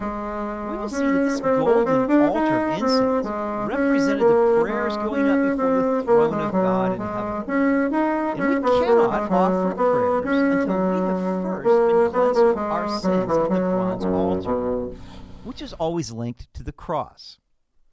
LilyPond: \new Staff \with { instrumentName = "bassoon" } { \time 4/4 \tempo 4 = 129 gis2 cis'4 c'8 ais8 | c'8 d'8 dis'4 c'4 gis4 | cis'4 ais4 gis4 cis'4 | c'4 ais8 gis8 fis4 gis4 |
cis'4 dis'4 cis'8 b8 ais8 gis8 | fis4 b4 cis'4 fis4~ | fis4 ais4 b8 ais8 gis4 | fis8 e8 fis4 fis,4 b,4 | }